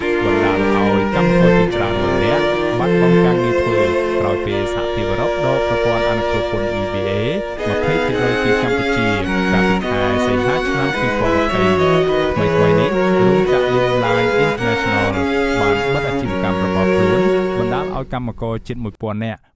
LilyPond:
<<
  \new Staff \with { instrumentName = "violin" } { \time 4/4 \tempo 4 = 107 ais'2 c''4 d''4~ | d''4 c''2. | d''1~ | d''4. dis''8 f''8 fis''4 f''8~ |
f''8 fis''4 dis''4 fis''4. | e''4 dis''4 cis''2 | dis''4 f''4 fis''4 f''4~ | f''4 cis''2. | }
  \new Staff \with { instrumentName = "violin" } { \time 4/4 f'4 g'8 ais'4 a'8 ais'4~ | ais'4 a'4 c''2 | ais'1~ | ais'4. gis'2~ gis'8~ |
gis'8 ais'4 fis'2 b'8~ | b'8 cis''4 b'4. ais'4 | b'2 ais'4 gis'4~ | gis'4 ais'2. | }
  \new Staff \with { instrumentName = "viola" } { \time 4/4 d'2 f'2~ | f'1~ | f'1~ | f'4. dis'2 cis'8~ |
cis'4. b4. cis'8 dis'8 | e'8 fis'4. gis'4 fis'4~ | fis'4 gis'4 cis'2~ | cis'2 fis'2 | }
  \new Staff \with { instrumentName = "cello" } { \time 4/4 ais8 a8 g4 f4 ais,8 c8 | d8 dis8 f4 a2 | ais1~ | ais4. b4 c'4 cis'8~ |
cis'8 fis4 b4. ais8 gis8~ | gis8 fis8 e8 dis8 e4 fis4 | b4 ais8 gis8 ais8 c'8 cis'4 | cis4 fis2. | }
>>